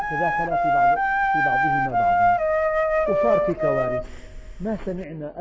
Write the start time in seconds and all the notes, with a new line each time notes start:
0.00 G#5
0.50 F5
0.95 G5
1.91 F5
2.38 D#5
3.05 D5
3.56 D#5